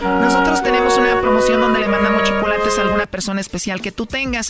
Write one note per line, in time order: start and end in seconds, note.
0.00 0.62 F#3
0.00 0.61 C#4
0.00 0.62 A#4
0.00 1.23 F#5
0.61 1.22 A#3
0.61 1.83 F#4
0.61 1.23 C#5
1.22 1.83 B3
1.22 1.84 B4
1.22 3.04 D#5
1.83 2.45 G3
1.83 2.45 A#4
1.83 2.43 C#5
2.43 3.04 G#3
2.43 3.04 G#4
2.43 3.04 C5